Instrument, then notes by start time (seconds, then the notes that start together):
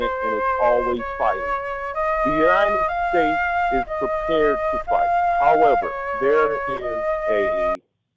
flute
0.00 C5
0.98 C#5
1.94 D#5
2.88 F5
3.86 D#5
4.86 F5
5.82 C#5
6.80 D#5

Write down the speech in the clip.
it, and it's always fighting. The United States is prepared to fight. However, there is a